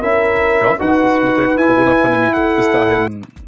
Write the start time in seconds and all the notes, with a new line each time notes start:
0.00 C#4 E4 A#4 E5
0.79 D#4 F#4 B4 F#5
1.56 E4 G#5
2.33 A4 F#5